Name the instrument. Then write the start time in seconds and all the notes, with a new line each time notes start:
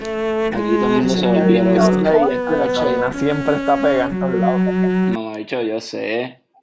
cello
0.00 A3
0.54 G#3
1.02 F#3
2.08 B3
3.12 C#4
4.10 F#3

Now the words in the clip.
Aquí todo el mundo se volvió loco. ese es Daddy Yankee, La gasolina siempre está pegada en todos lados. Mamá dicho, yo sé.